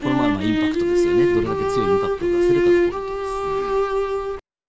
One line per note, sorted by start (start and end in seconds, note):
0.02 0.38 D4
0.39 0.74 D#4
0.74 1.45 F4
1.45 2.18 G4
2.21 2.91 F4
2.91 4.37 G4